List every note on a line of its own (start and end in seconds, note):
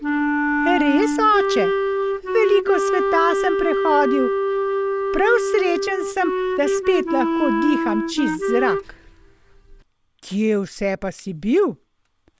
0.00 1.31 D4
1.31 2.19 G4
2.23 2.63 F#4
2.63 6.16 G4
6.17 6.61 F#4
6.61 6.81 G4
6.81 7.03 F#4
7.03 8.14 E4
8.14 8.36 D#4
8.38 8.82 G4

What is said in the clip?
Res, oče, veliko sveta sem prehodil, prav srečen sem, da spet lahko diham čist zrak. Kje vse pa si bil?